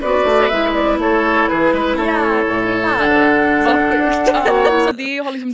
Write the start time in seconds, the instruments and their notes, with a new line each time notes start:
0.00 bassoon B3, clarinet F#4, oboe B4, flute D5
0.24 bassoon A3
0.48 bassoon G#3, clarinet E4, flute E5
0.73 flute D5
0.98 bassoon A3, oboe A4, flute C#5
1.48 bassoon E3, oboe G#4, flute B4
1.72 bassoon G#3, oboe B4
1.96 bassoon A3, oboe A4, flute C#5
2.47 bassoon A2
2.96 bassoon D3, clarinet D4, flute F#5
3.97 bassoon D4
4.44 bassoon A#3, clarinet F#4, oboe C#5
4.68 clarinet E4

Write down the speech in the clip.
Vi måste sänka volymen på det. Jäklar vad Så- sjukt. Ja, så det har liksom...